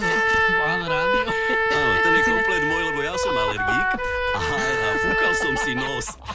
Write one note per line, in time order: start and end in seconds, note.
0.01 0.84 A4
0.86 1.26 B4
1.26 3.12 A4
3.12 3.54 B4
3.56 3.97 F#4
3.97 4.38 B4
4.38 6.05 A4